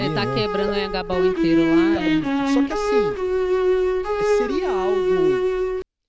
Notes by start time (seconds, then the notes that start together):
0.00 G#4
1.11 F#4
1.36 E4
1.99 D#4
2.22 C#4
2.70 G#4
3.16 F#4
4.04 G#4
4.49 F#4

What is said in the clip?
Ele tá né? quebrando o Anhangabaú inteiro lá. Tá, é. Só que assim, eh, seria algo.